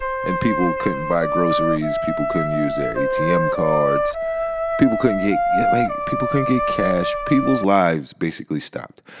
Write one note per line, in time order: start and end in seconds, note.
0.00 1.18 C5
1.19 1.78 D5
1.80 2.95 E5
2.95 3.53 C5
3.53 4.12 D5
4.12 5.29 E5
5.29 5.87 F5
5.87 7.64 D5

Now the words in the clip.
and people couldn't buy groceries, people couldn't use their ATM cards, people couldn't get like people couldn't get cash. People's lives basically stopped.